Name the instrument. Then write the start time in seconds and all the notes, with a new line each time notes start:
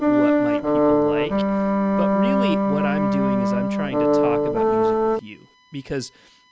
bassoon
0.00 D4
0.62 D3
1.29 G3
3.90 D3
4.53 A3